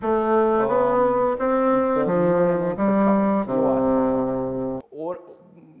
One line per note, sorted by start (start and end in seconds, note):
0.02 0.67 A3
0.67 1.36 B3
1.38 2.06 C4
2.06 2.75 F3
2.76 3.45 G3
3.45 4.81 C3